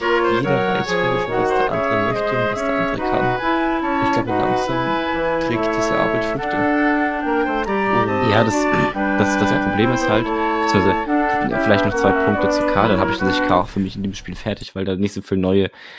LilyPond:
<<
  \new Staff \with { instrumentName = "flute" } { \time 4/4 \tempo 4 = 141 cis''4 fis''4 gis''4 fis''4 | e''4 dis''4 e''4 fis''4 | gis''4 a''4 fis''4 gis''4~ | gis''4 e''2 fis''4~ |
fis''4 g''4 ais''4 a''4~ | a''4 g''2. | a''2 fis''4 e''4 | fis''8 e''8 d''4 cis''4 b'4 | }
  \new Staff \with { instrumentName = "oboe" } { \time 4/4 ais'8 c''8 cis''2~ cis''8 c''8 | cis''4 c''4 cis''4 b'4~ | b'4 cis''4 b'2~ | b'4 cis''2 a'4~ |
a'4 ais'8 c''8 d''4 dis''4 | d''4 b'2 c''4 | cis''2 a'4 g'4 | fis'4. b'4 ais'8 fis'4 | }
  \new Staff \with { instrumentName = "clarinet" } { \time 4/4 f'4 ais'4 gis'4 fis'4 | gis'2. fis'4 | e'2 fis'4 e'4~ | e'2. d'4~ |
d'2 g'2 | fis'4 d'2 e'4~ | e'2 d'4 e'8 d'8 | cis'4 d'4 e'4 d'4 | }
  \new Staff \with { instrumentName = "bassoon" } { \time 4/4 ais4 fis4 f4 dis4 | cis4 gis4 cis'4 dis'4 | e'4 cis'4 dis'4 e'4 | e4 a2 d'4~ |
d'4 ais8 a8 g4 c'4 | d'4 g2 c'8 b8 | a2 d'4 cis'8 b8 | ais4 b4 fis4 b,4 | }
>>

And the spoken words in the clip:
jeder weiß ungefähr, was der andere möchte und was der andere kann. Ich glaube, langsam trägt diese Arbeit Früchte. Und ja, das, das, das ja. Problem ist halt, beziehungsweise vielleicht noch zwei Punkte zu K, dann habe ich tatsächlich K auch für mich in dem Spiel fertig, weil da nicht so viel neue